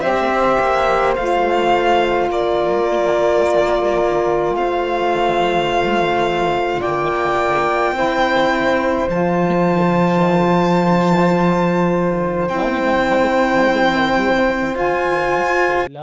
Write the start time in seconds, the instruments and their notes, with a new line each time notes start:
0.00 cello C4, saxophone G4, flute C5, violin E5
0.59 cello A#3
1.15 cello A3, saxophone F4, violin F5
2.29 cello A#3, flute A#4, violin D5
4.54 cello A3, flute C5, violin F5
6.80 cello A#3, flute D5, violin G5
7.92 cello C4, saxophone E4, flute C5
9.09 cello F3, saxophone F4, violin A5
12.47 cello C4, saxophone E4, violin G5
14.72 saxophone F4, cello F4, violin G#5